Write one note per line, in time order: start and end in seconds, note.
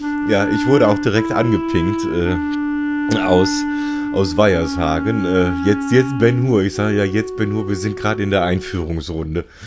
0.00 1.11 D4
1.12 2.22 E4
2.22 4.44 D4
4.44 6.66 C#4
6.66 8.87 F#4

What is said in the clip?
ja, ich wurde auch direkt angepinkt äh, aus, aus Weiershagen. Äh, jetzt, jetzt Ben Hur. Ich sage ja, jetzt Ben Hur, wir sind gerade in der Einführungsrunde.